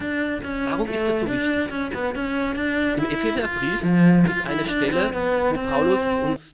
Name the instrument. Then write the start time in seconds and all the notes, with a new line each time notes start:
cello
0.00 D4
0.42 C#4
0.86 A3
1.27 D4
1.70 C#4
1.94 B3
2.15 C#4
2.55 D4
2.97 E4
3.41 F4
3.82 F3
4.27 F4
4.47 E4
4.68 D4
4.91 C4
5.13 B3
5.55 C4